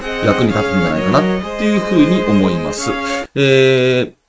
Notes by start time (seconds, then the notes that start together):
0.00 C4 G#4 D#5 F#5
0.48 C#4 C#5 F5
0.94 F#3 A#4 D#5
1.42 G#3 G#4 C5
2.76 C#4 C#5 F5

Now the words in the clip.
役に立つんじゃないかなっていうふうに思います。えー、